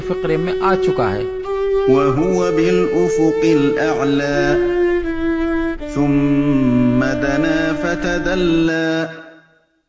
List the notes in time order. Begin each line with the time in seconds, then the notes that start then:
0.00 F#4
1.43 G4
2.18 A4
4.33 F4
5.04 E4
5.79 D4